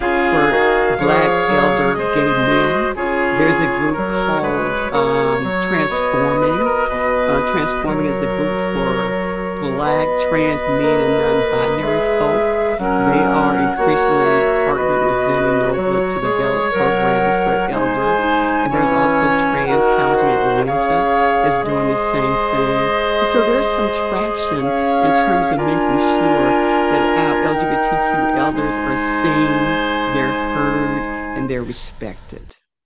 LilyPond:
<<
  \new Staff \with { instrumentName = "flute" } { \time 4/4 \tempo 4 = 61 f''2 dis''4 cis''4~ | cis''2 dis''2 | cis''2 dis''2 | e''4 fis''4. e''8 dis''4 |
cis''4 fis''4 gis''2 | fis''4 f''4 dis''2~ | dis''4 f''4 gis''2 | g''4 gis''2. | }
  \new Staff \with { instrumentName = "oboe" } { \time 4/4 gis'4 cis''4 c''4 gis'4 | ais'8 b'8 cis''4. b'16 ais'16 b'4 | ais'2 b'2~ | b'4 ais'4 cis''4 b'4 |
cis''2 c''4 cis''4 | ais'8 c''8 cis''4 c''2~ | c''4 cis''4 ais'2~ | ais'4 c''2. | }
  \new Staff \with { instrumentName = "clarinet" } { \time 4/4 f'8 fis'8 gis'4. fis'8 f'4 | fis'1~ | fis'1 | gis'4 cis'4 fis'2~ |
fis'8 gis'8 ais'4 dis'16 gis'16 dis'8 cis'4 | fis'4 gis'2.~ | gis'2 f'2 | dis'1 | }
  \new Staff \with { instrumentName = "bassoon" } { \time 4/4 cis8 dis8 f8 fis8 gis4 cis4 | fis8 gis8 ais8 fis8 b4 b,4 | fis2 b4 ais4 | gis4 fis4 ais4 b4 |
fis8 gis8 fis4 gis4 e4 | dis4 cis4 gis2~ | gis4 cis'4 d'2 | dis'4 gis2. | }
>>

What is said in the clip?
for Black elder gay men. There's a group called um, Transforming. Uh, Transforming is a group for Black, trans men, and non binary folk. They are increasingly partnering with Zami Nobla to develop programs for elders. And there's also Trans Housing Atlanta that's doing the same thing. And so there's some traction in terms of making sure that our LGBTQ elders are seen, they're heard, and they're respected,